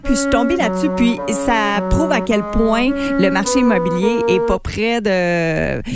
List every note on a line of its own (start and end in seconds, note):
0.03 0.59 C#4
0.59 1.15 F#3
1.15 1.72 C#3
1.74 2.29 F#3
2.29 2.85 G#3
2.85 3.42 C#4
3.43 4.00 B3
4.00 4.57 A#3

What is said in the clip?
Puis je suis tombée là-dessus. Puis ça prouve à quel point le marché immobilier est pas près de.